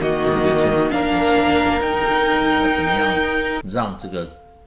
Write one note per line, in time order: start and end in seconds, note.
0.00 0.91 D#3
0.00 0.89 A#3
0.00 0.93 F#4
0.00 0.91 D#5
0.89 1.80 A#3
0.89 1.80 D4
0.89 3.61 A#4
0.89 1.81 F5
1.80 3.61 D#4
1.80 3.61 G5